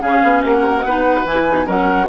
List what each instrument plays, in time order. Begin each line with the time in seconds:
0.00 clarinet C#4, bassoon C#4, oboe G#4, flute F5
0.23 bassoon B3
0.43 bassoon A#3, oboe A#4, flute F#5
0.84 bassoon B3, clarinet D#4, oboe B4
1.24 bassoon E3, clarinet E4, flute G#5
1.47 clarinet D#4
1.65 bassoon F#3, clarinet C#4, oboe A#4, flute F#5